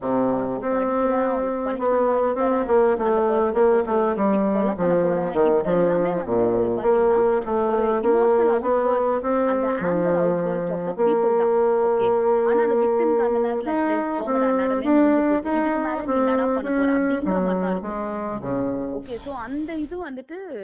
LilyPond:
\new Staff \with { instrumentName = "bassoon" } { \time 4/4 \tempo 4 = 101 c4 c'2 b4 | c'8 ais8 a4 ais8 a8 g4 | f4 dis8 f4 ais,4 ais8~ | ais8 a4 ais4 b4 c'8~ |
c'8 f2 ais4.~ | ais2. dis'4 | c'4 d'4 dis'4 c'4 | cis'4 fis4 gis4 cis4 | }